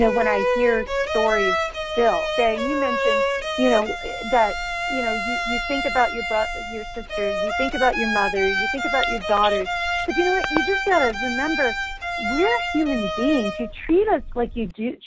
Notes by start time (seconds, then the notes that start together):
0.00 B4
0.86 C#5
1.06 D#5
1.27 E5
1.74 D#5
2.57 C#5
3.41 D#5
3.85 F5
7.09 D#5
7.49 F5
7.71 F#5
7.92 G#5
8.35 G5
8.77 F5
9.21 D#5
9.64 F5
10.09 G5
10.91 F5
11.12 G5
12.01 F5
12.85 D#5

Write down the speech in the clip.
know, when I hear stories still. And you mentioned, you know, that you know you you think about your bro- your sisters, you think about your mothers, you think about your daughters. But you know what? You just got to remember we're human beings. You treat us like you do